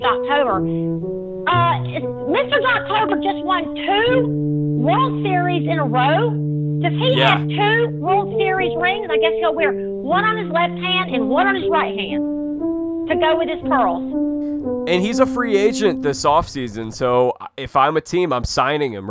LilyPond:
\new Staff \with { instrumentName = "tuba" } { \time 4/4 \tempo 4 = 119 b4 e4 fis4 b,4 | b4 cis'4 d'2 | d1~ | d1 |
g8 a8 ais4 a4 g4 | f2 c'4 g4 | d'4 e'4 f'4 c'4 | d'4 b4 c'2 | }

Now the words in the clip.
Joctober, uh, Mr. Joctober just won two World Series in a row. Does he Yeah. have two World Series rings? I guess he'll wear one on his left hand and one on his right hand to go with his pearls. and he's a free agent this offseason, so if I'm a team, I'm signing him